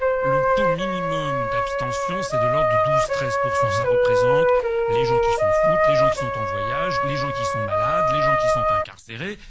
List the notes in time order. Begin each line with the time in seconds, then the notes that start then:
0.00 C5
0.77 C#5
2.29 D#5
3.08 C#5
3.84 B4
4.63 A#4
5.37 D#5
6.16 C#5
7.69 D#5